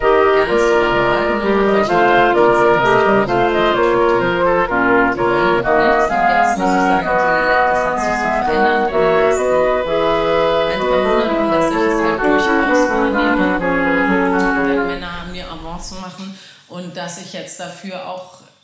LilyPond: <<
  \new Staff \with { instrumentName = "flute" } { \time 4/4 \tempo 4 = 128 dis''4 d''2~ d''8 dis''8 | f''4 d''4 dis''4 f''8 dis''8 | cis''4 c''4 ais'4 cis''4 | dis''4 f''4 fis''4 dis''4~ |
dis''4. e''8 fis''4 e''4 | dis''4 e''2 dis''4 | e''4 cis''4 a'4 b'4~ | b'4 cis''8 b'8 a'4 gis'4 | }
  \new Staff \with { instrumentName = "oboe" } { \time 4/4 ais'1 | c''4 ais'2 c''4~ | c''8 ais'4 a'8 f'4 ais'4 | fis'4 gis'4 ais'4 fis'4~ |
fis'4 gis'4 fis'4 cis''4 | b'1~ | b'4 a'8 gis'8 fis'2 | f'8 fis'8 gis'4. fis'4 f'8 | }
  \new Staff \with { instrumentName = "clarinet" } { \time 4/4 g'4 f'2 g'4 | f'2 g'4 f'4~ | f'2 cis'4 f'4 | ais4 b4 cis'4 b4~ |
b2. fis'4~ | fis'4 gis'2 fis'4 | e'2 fis'8 e'8 d'8 cis'8 | d'4 cis'2. | }
  \new Staff \with { instrumentName = "bassoon" } { \time 4/4 dis4 ais4 gis4 g4 | a4 ais4 a8 g8 a4 | ais4 f4 ais,4 ais4 | dis4 gis4 fis4 b4~ |
b4 gis4 dis4 ais4 | b4 e2 b8 a8 | gis8 e8 a4 d'8 cis'8 b8 a8 | gis8 fis8 f4 fis4 cis4 | }
>>